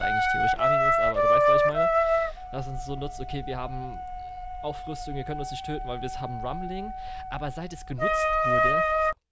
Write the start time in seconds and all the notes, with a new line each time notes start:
0.00 F#5
0.57 E5
1.14 D5
1.73 E5
2.29 F#5
7.98 D#5